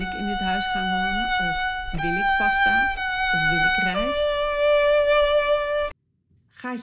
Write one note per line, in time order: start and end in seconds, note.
0.00 1.97 F#5
1.97 2.96 G5
2.96 3.93 F#5
3.93 5.90 D5